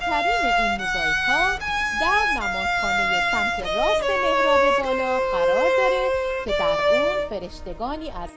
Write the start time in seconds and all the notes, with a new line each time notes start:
0.00 F5
0.78 F#5
1.60 G#5
2.40 F5
3.64 D#5
4.01 C#5
4.84 C5
6.48 D5